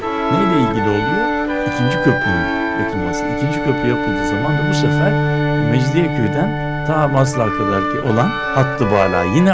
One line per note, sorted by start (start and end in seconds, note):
0.00 0.73 C#4
0.00 0.73 E4
0.00 1.47 A4
0.00 0.74 E5
0.73 1.46 D4
0.73 2.20 D4
0.73 1.48 F#5
1.47 2.20 B3
1.47 2.20 B4
1.47 2.92 G5
2.20 2.95 C#4
2.20 2.93 E4
2.20 8.07 A4
2.92 8.05 D4
2.92 4.41 D4
2.92 7.31 F#5
4.41 7.32 D3
7.32 8.42 D4
7.32 8.05 D5
8.05 8.79 A4
8.05 9.50 D5
8.05 8.78 F#5
8.42 8.78 C#4
8.78 9.50 B3
8.78 9.50 B4
8.78 9.50 G#5